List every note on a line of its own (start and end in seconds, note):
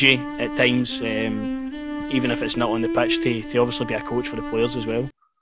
0.00 0.85 D4
0.88 1.71 C4
1.71 2.54 D4
2.54 3.38 E4
3.41 5.10 D4